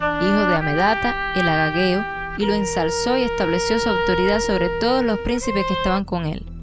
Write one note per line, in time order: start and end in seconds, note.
0.00 0.59 D4
0.59 2.39 G4
2.41 5.41 A#4
5.41 6.00 C5